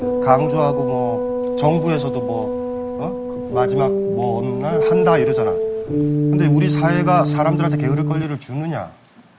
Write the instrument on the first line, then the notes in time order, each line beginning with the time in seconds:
tuba
0.00 B3
3.51 G3
4.68 A3
5.88 D3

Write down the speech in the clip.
강조하고 뭐 정부에서도 뭐 어? 그 마지막 뭐 어느 날 한다 이러잖아. 근데 우리 사회가 사람들한테 게으를 권리를 주느냐?